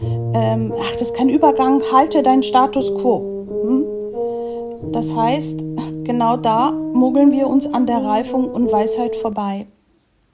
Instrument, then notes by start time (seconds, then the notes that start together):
tuba
0.00 A#2
0.69 A#3
1.38 A3
2.05 G#3
2.77 G3
3.48 G#3
4.13 A#3
4.82 D#3
6.54 D#4
7.22 D4
7.92 C4
8.26 B3
8.62 A3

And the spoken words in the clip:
ähm, ach, das ist kein Übergang, halte deinen Status quo. Hm? Das heißt, genau da mogeln wir uns an der Reifung und Weisheit vorbei.